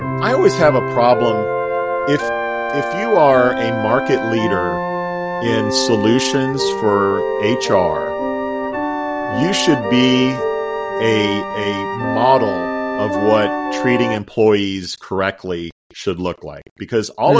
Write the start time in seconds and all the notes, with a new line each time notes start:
0.00 C3 E4 G4 C5
1.09 A3 F4 C5 F5
2.18 A#3 D5 G5
3.28 C4 E4 C5
4.36 F3 F4 A5
5.43 C4 G4
6.54 G3 A#4 A#5
7.08 A3 C5
7.63 A#3 D5
8.18 C4
8.72 D4 F#4 A5
9.31 C4
9.82 A#3 G4 A#5
10.37 A3
10.90 G3
11.98 C4 D#5 A5
13.06 D4 D5
13.12 F#4
13.65 C5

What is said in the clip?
I always have a problem if if you are a market leader in solutions for HR, you should be a a model of what treating employees correctly should look like because all mm.